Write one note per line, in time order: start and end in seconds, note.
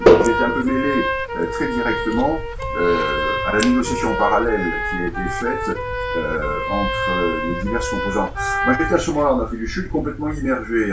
0.00 0.64 A#4
0.66 1.28 C5
1.28 2.55 A#4
2.58 3.84 C5
3.84 4.46 A#4
4.46 5.10 G#4
5.13 5.44 G4
5.44 5.74 A4
5.74 6.38 B4
6.41 7.65 C5
7.65 8.29 B4
8.35 8.99 G4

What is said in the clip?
j'étais un peu mêlé très directement à la négociation parallèle qui a été faite entre les diverses composantes. Moi j'étais à ce moment-là en Afrique du Sud complètement immergé.